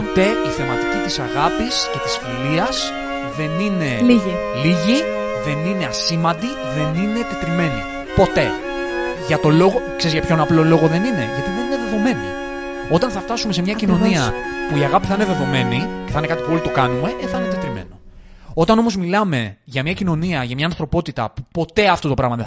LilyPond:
<<
  \new Staff \with { instrumentName = "violin" } { \time 4/4 \tempo 4 = 108 dis''4 f''4 fis''2~ | fis''4 f''4 dis''2~ | dis''1~ | dis''8 f''2 fis''4 gis''8~ |
gis''8 ais''4 gis''2~ gis''8~ | gis''1~ | gis''4 ais''8 gis''4. fis''4~ | fis''4 dis''2 cis''4 | }
  \new Staff \with { instrumentName = "violin" } { \time 4/4 ais'2~ ais'16 dis''8. cis''4 | dis''4. cis''4. c''4~ | c''2.~ c''8 dis''8~ | dis''8 cis''2 c''8 ais'8 cis''8~ |
cis''1~ | cis''1~ | cis''2~ cis''8 b'8 ais'4~ | ais'4 b'2~ b'8 ais'8 | }
  \new Staff \with { instrumentName = "viola" } { \time 4/4 fis'4 f'4 fis'4 ais'4 | gis'1~ | gis'1~ | gis'2~ gis'8 fis'4 f'8~ |
f'8 fis'4 f'2~ f'8~ | f'1~ | f'4 fis'4 f'4 cis'4~ | cis'4 fis'2. | }
  \new Staff \with { instrumentName = "cello" } { \time 4/4 dis'4 d'4 dis'4 ais4 | c'4 cis'4 gis2~ | gis2.~ gis8 c'8~ | c'8 cis'2 dis'4 cis'8 |
b8 ais8 fis8 cis'2~ cis'8~ | cis'1~ | cis'4 ais8 b8 cis'4 fis4~ | fis4 b2 fis4 | }
>>